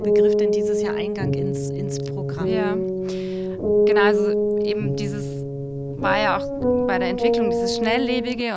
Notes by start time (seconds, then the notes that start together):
0.00 G#3
1.21 C#3
2.38 F#3
3.62 G#3
4.80 C#3
6.01 C#4
6.61 B3
7.18 A#3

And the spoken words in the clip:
Begriff denn dieses Jahr Eingang ins, ins Programm? Ja. Genau, also eben dieses war ja auch bei der Entwicklung dieses Schnelllebige